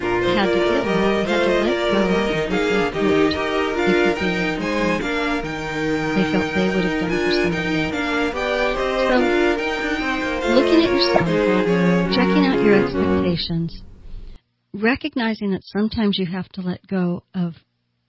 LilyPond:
<<
  \new Staff \with { instrumentName = "violin" } { \time 4/4 \tempo 4 = 144 ais'8 c''8 d''4 dis''4 f''8 dis''8 | d''4 dis''4 f''4 dis''4~ | dis''4 f''4 g''4 gis''4 | f''4 g''2.~ |
g''4 gis''4 g''4 f''4 | g''4 dis''4 f''4 g''4~ | g''4 f''8 dis''8 cis''4 c''4 | cis''4 ais'4 gis'4 fis'4 | }
  \new Staff \with { instrumentName = "violin" } { \time 4/4 f'4 ais'2 c''4 | ais'2 gis'4 g'4 | ais'2. c''4 | ais'1~ |
ais'1 | d''4 c''4 ais'2 | c''2 ais'4 gis'4~ | gis'4 fis'4 f'4 cis'4 | }
  \new Staff \with { instrumentName = "viola" } { \time 4/4 d'8 dis'8 f'4 g'4 f'4~ | f'4 ais8 dis'4 d'8 dis'4 | g'4 f'4 dis'2 | d'4 dis'2.~ |
dis'4 f'4 dis'4 d'4 | g'2 f'4 dis'4~ | dis'4 f'2 dis'4 | cis'2~ cis'8 b8 ais4 | }
  \new Staff \with { instrumentName = "cello" } { \time 4/4 ais,4 ais8 a8 g4 a4 | ais8 gis8 g8 dis8 ais4 dis4 | dis'4 d'4 dis'4 gis4 | ais4 dis2. |
dis'4 d'4 dis'4 ais4 | b4 c'4 d'4 dis'8 d'8 | c'8 ais8 a4 ais4 gis8 fis8 | f4 fis4 cis4 fis,4 | }
>>